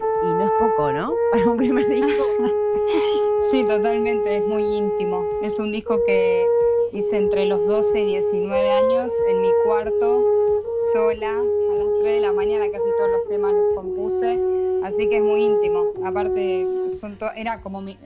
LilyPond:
\new Staff \with { instrumentName = "horn" } { \time 4/4 \tempo 4 = 113 a'2 ais'4 gis'4~ | gis'1~ | gis'2. ais'4~ | ais'4 gis'2. |
c''4 ais'4. gis'4. | ais'4 gis'2. | ais'4 gis'4 fis'2 | gis'2 fis'2 | }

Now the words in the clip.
y no es poco, ¿no? Para un primer disco. sí, totalmente, es muy íntimo. Es un disco que hice entre los 12 y 19 años en mi cuarto, sola, a las 3 de la mañana, casi todos los temas los compuse, así que es muy íntimo. Aparte, son era como mi,